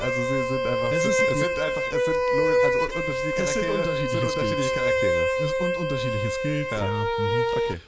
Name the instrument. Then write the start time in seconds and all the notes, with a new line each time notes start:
violin
0.00 C5
1.92 B4
2.90 C5
6.80 A#4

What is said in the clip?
Also sie sind einfach. Es ist- es ja. sind einfach. Es sind logisch. Also un- unterschiedliche Es sind Charaktere. unterschiedliche sind unterschiedliche Skills. Charaktere. Es, und unterschiedliche Skills, ja. Ja. mhm. Okay.